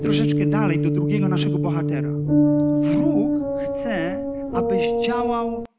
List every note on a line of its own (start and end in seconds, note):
0.00 2.26 D3
2.27 3.38 D4
3.38 4.51 C#4
4.52 5.66 A#3